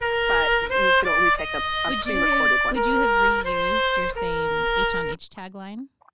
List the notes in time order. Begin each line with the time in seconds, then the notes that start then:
0.00 A#4
0.69 C5
1.03 D5
1.38 D#5
2.05 D5
2.75 A#4
3.44 C5
4.15 A#4